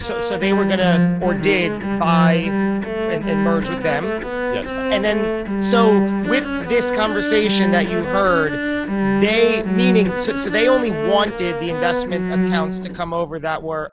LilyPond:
\new Staff \with { instrumentName = "cello" } { \time 4/4 \tempo 4 = 149 ais4 g4 f4 g8 dis8 | gis8 g8 f4 g4 a4 | g4 c'8 b8 a8 b4 c'8~ | c'8 a4 g2 d'8 |
cis'8 b4 d'4 g4 a8 | b8 cis'8 d'4 g4 a4 | fis4 b8 cis'8 d'4 a4 | ais4 b4 fis2 | }